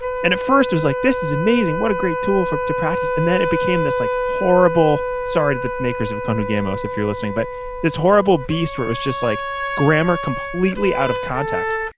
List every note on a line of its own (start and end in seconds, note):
0.00 8.49 B4
8.49 10.75 C#5
10.75 11.32 B4
11.34 11.90 A4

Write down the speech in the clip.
And at first, it was like, this is amazing. What a great tool for to practice. And then it became this like horrible sorry to the makers of Conjugamos if you're listening, but this horrible beast where it was just like grammar completely out of context.